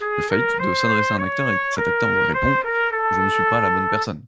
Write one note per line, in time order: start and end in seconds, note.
0.00 0.29 G#4
0.29 0.59 A#4
0.59 1.18 C5
1.18 1.76 C#5
1.77 2.33 A#4
2.33 2.63 C5
2.64 2.91 A#4
2.91 4.09 A4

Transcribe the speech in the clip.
faillite, de s'adresser à un acteur et cet acteur vous répond je ne suis pas la bonne personne.